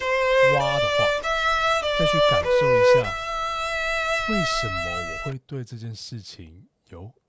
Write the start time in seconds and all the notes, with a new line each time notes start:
0.00 C5
0.60 D5
1.23 E5
1.82 D5
2.44 B4
3.04 E5